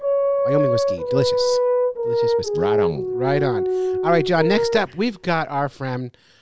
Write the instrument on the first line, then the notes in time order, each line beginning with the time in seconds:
horn
0.00 C#5
0.98 B4
1.95 A#4
2.44 G#4
2.94 F#4
4.36 A#4